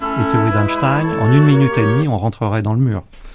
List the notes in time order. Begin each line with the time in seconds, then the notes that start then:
0.00 A3 C#4 E4 A4
0.50 G#3 E4 B4
0.99 A4 C#5
1.06 A3
1.24 F#4
1.51 A#3 C#5
1.69 G4